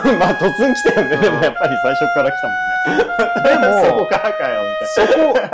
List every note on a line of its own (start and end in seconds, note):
0.00 1.52 G#5
1.54 2.27 F5
2.27 3.03 F#5
3.07 3.81 F5
3.81 5.33 D#5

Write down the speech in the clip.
まあ突然来たよね。でもやっぱり最初から来たもんね。でも そこからかよ、みたいそこ、